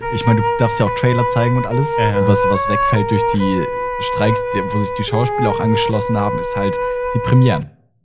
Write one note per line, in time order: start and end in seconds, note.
0.01 0.84 A#4
0.84 1.68 B4
1.69 2.11 A#4
2.12 2.54 B4
2.54 2.93 C#5
2.93 3.36 A#4
3.38 5.07 B4
5.07 5.49 G#4
5.49 5.91 A#4
5.91 7.60 B4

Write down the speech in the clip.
Ich meine, du darfst ja auch Trailer zeigen und alles. Ja, ja. Was, was wegfällt durch die Streiks, die- wo sich die Schauspieler auch angeschlossen haben, ist halt die Premieren.